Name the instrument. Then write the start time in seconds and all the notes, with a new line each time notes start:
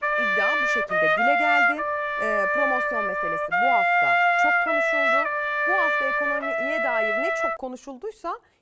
trumpet
0.01 D5
0.89 D#5
1.17 F5
1.77 D5
3.50 F5
4.66 E5
5.24 D5
6.41 E5